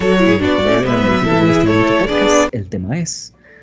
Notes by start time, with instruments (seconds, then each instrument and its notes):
0.00 cello F#3, viola F#4, violin A4 C#5
0.19 viola E4
0.25 violin G#4
0.39 cello B3, viola D4, violin F#4 D5
0.63 cello A3, viola C#4
0.82 cello G#3, viola B3, violin B4 E5
1.03 cello F#3
1.23 cello E3, viola E4, violin A4
1.45 violin G#4
1.66 cello A3, violin A4 C#5
2.06 cello B3, viola D4, violin G#4 D5